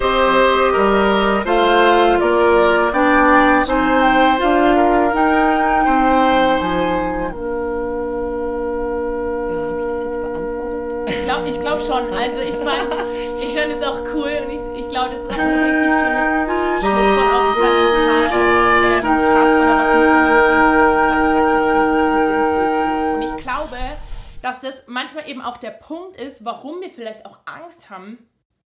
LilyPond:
<<
  \new Staff \with { instrumentName = "flute" } { \time 4/4 \tempo 4 = 82 dis''2 f''4 d''4 | g''4 gis''8 g''8 f''4 g''4~ | g''4 gis''4 f''2~ | f''1~ |
f''1~ | f''4 g''4. gis''8 ais''4 | gis''2 g''2~ | g''1 | }
  \new Staff \with { instrumentName = "oboe" } { \time 4/4 c''4 ais'4 c''4 ais'4 | d''4 c''4. ais'4. | c''2 ais'2~ | ais'1~ |
ais'1~ | ais'2. dis''4~ | dis''4 d''4 ais'2~ | ais'1 | }
  \new Staff \with { instrumentName = "clarinet" } { \time 4/4 g'2 f'2 | d'4 dis'4 f'4 dis'4~ | dis'2 d'2~ | d'1~ |
d'1~ | d'4 dis'4. f'8 g'4 | f'8 dis'8 f'4 dis'2~ | dis'1 | }
  \new Staff \with { instrumentName = "bassoon" } { \time 4/4 c'4 g4 a4 ais4 | b4 c'4 d'4 dis'4 | c'4 f4 ais2~ | ais1~ |
ais1~ | ais4 dis'2 g8 gis8 | ais4 ais,4 dis2~ | dis1 | }
>>